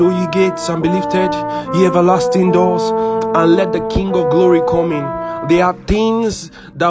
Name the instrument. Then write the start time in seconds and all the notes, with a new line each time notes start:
trombone
0.00 E4
0.83 D4
1.64 C4
2.06 B3
2.42 A3
4.09 B3
4.89 E4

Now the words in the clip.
O ye gates, and be lifted, ye everlasting doors, and let the King of glory come in. There are things that